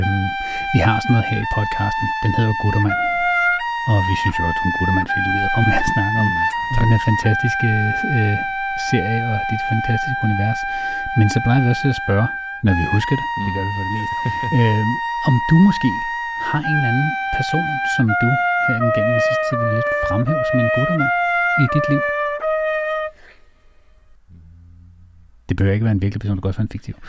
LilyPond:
\new Staff \with { instrumentName = "trumpet" } { \time 4/4 \tempo 4 = 83 g''2 a''2 | f''4 ais''4 a''4 g''4 | a''4 ais''4 g''2~ | g''1~ |
g''4. gis''8 ais''2~ | ais''2. g''4~ | g''4 f''4 dis''4 d''4 | dis''4 f''4 d''4 dis''4 | }